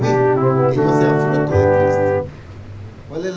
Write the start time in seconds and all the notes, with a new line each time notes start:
0.00 B2 D4 G4
0.33 C3 C4 E4
0.55 B3
0.73 D3 A3 D4 F#4
1.50 G2 B3 G4